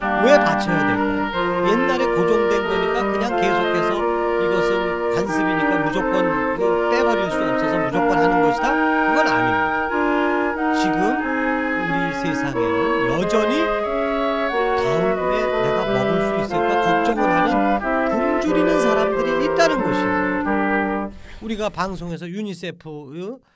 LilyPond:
<<
  \new Staff \with { instrumentName = "flute" } { \time 4/4 \tempo 4 = 91 g'4 ais'4 c''4 d''4 | dis''4 f''8 dis''8 d''2 | ais'4 c''4 d''4 dis''4 | f''4 g''2 gis''4 |
fis''4 gis''2 cis''4 | dis''4 e''4 fis''8 e''8 dis''4 | e''4 f''4 g''8 f''8 e''4 | d''4 c''2 ais'4 | }
  \new Staff \with { instrumentName = "oboe" } { \time 4/4 d'4 g'8 ais'4 a'8 ais'4~ | ais'4 c''4 ais'2 | g'4 a'4 ais'4. a'8 | ais'1~ |
ais'4 gis'2 cis''4 | c''4 cis''2 b'4~ | b'4 c''4 d''8 b'8 g'8 a'8 | b'4 c''8 ais'8 a'4 g'4 | }
  \new Staff \with { instrumentName = "clarinet" } { \time 4/4 ais4 d'4 f'2 | g'4 f'2. | dis'2 f'4 dis'4 | d'4 dis'2 f'4 |
dis'2 cis'8 dis'8 e'4 | gis'2 fis'2 | g'4 f'8 e'8 d'4 e'8 f'8 | g'2 d'2 | }
  \new Staff \with { instrumentName = "bassoon" } { \time 4/4 g2 f4 ais4 | a8 g8 a4 ais2 | dis'8 d'8 c'4 ais4 c'4 | ais4 dis'2 d'4 |
dis'4 c'4 cis'4 ais4 | gis4 cis'4 ais4 b8 a8 | g4 a4 b8 g8 c'4 | f4 e4 fis4 g4 | }
>>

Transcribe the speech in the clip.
왜 바쳐야 될까요? 옛날에 고정된 거니까 그냥 계속해서 이것은 관습이니까 무조건 그 빼버릴 수 없어서 무조건 하는 것이다? 그건 아닙니다. 지금 우리 세상에는 여전히 다음에 내가 먹을 수 있을까 걱정을 하는 굶주리는 사람들이 있다는 것이에요. 우리가 방송에서 유니세프